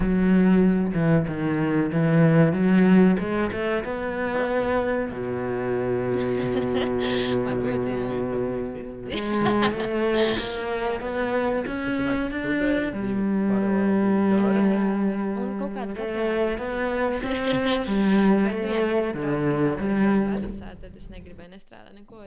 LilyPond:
\new Staff \with { instrumentName = "cello" } { \time 4/4 \tempo 4 = 94 fis4. e8 dis4 e4 | fis4 gis8 a8 b2 | b,1~ | b,2~ b,16 gis4 a8.~ |
a16 ais4 b4 cis'4 d'8.~ | d'16 g2.~ g8.~ | g4 a4 b4 c'4 | g4 a4 d4 g4 | }